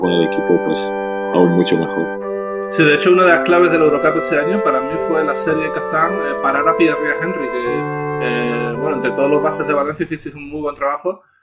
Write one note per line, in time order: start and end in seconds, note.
0.00 3.27 G3
0.00 2.20 D4
0.00 3.27 B4
0.00 2.20 G5
2.20 4.38 G4
2.20 3.27 D5
3.27 3.82 C4
3.27 6.00 C5
3.27 5.45 E5
3.82 4.35 B3
4.35 4.89 A3
4.35 6.01 A4
4.93 5.47 G3
5.45 6.00 F#3
5.45 6.53 D5
6.00 6.55 G#3
6.00 7.64 E4
6.00 7.65 B4
6.53 7.64 A3
6.53 8.71 C5
7.64 8.72 D3
7.64 8.73 F#4
7.64 8.74 A4
8.72 9.81 G3
8.72 9.83 D4
8.72 9.83 G4
8.72 9.82 B4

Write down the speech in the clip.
con el equipo, pues aún mucho mejor. Sí, de hecho, una de las claves del Eurocup este año para mí fue la serie de Kazán eh, parar a Pierre Henry, que, eh, bueno, entre todos los bases de Valencia hiciste un muy buen trabajo